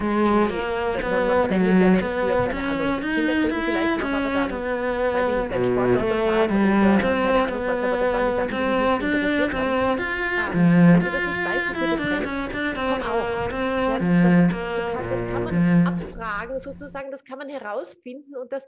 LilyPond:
\new Staff \with { instrumentName = "cello" } { \time 4/4 \tempo 4 = 120 gis4 ais4 b4 fis4 | b4 cis'4 dis'4 e'4 | cis'4 b2 b,4 | a4 g4 c'4 b4~ |
b4 c'4 d'4 c'4 | f'4 f4 f'4. e'8 | d'8 cis'8 d'8 c'8 ais4 c'4 | f4 ais4 ais,4 f4 | }